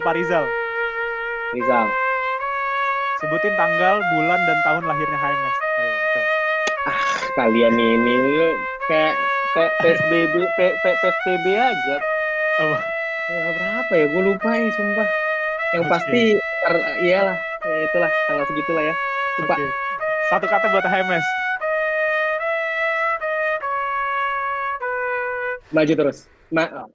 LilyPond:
\new Staff \with { instrumentName = "trumpet" } { \time 4/4 \tempo 4 = 75 ais'2 c''4 cis''4 | dis''4 f''4 cis''4 dis''4~ | dis''8 cis''8 c''2 cis''4 | dis''4 e''4 fis''4 dis''4 |
e''2 dis''4. e''16 fis''16 | e''2 dis''4 cis''4~ | cis''4 dis''8 e''8 fis''4 dis''4 | e''4 dis''8 cis''4. b'4 | }